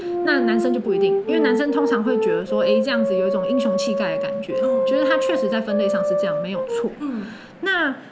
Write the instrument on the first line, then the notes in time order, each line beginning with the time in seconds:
horn
0.00 F4
0.83 G4
1.24 A4
1.65 A#4
2.03 A4
2.47 C5
2.87 C#5
4.48 C5
5.67 D5
6.52 C5
6.68 A#4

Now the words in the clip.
那男生就不一定，因为嗯男生通常会觉得说，哎、这样子有一种英雄气概的感觉，哦觉得他确实在分类上是这样，没有错。嗯那